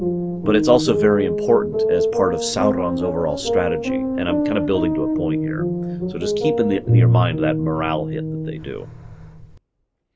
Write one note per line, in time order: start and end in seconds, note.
0.00 0.43 F3
0.43 0.85 D#3
0.85 1.71 G#3
1.72 2.12 A3
2.12 2.55 A#3
2.57 3.00 C4
3.00 3.43 C#4
3.45 3.84 A#3
3.84 4.27 C4
4.28 4.71 D4
4.73 5.15 D#4
5.15 5.57 D#3
5.57 6.00 F3
6.00 6.20 F#3
6.20 6.40 G#3
6.40 6.83 A#3
6.87 7.29 A#2
7.29 8.58 D#3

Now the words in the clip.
but it's also very important as part of Sauron's overall strategy. And I'm kind of building to a point here. So just keep in, the, in your mind that morale hit that they do.